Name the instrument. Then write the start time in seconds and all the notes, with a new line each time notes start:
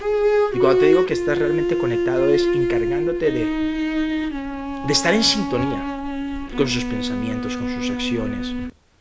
viola
0.00 G#4
0.52 F#4
1.08 F4
3.23 D#4
4.30 C#4
6.52 B3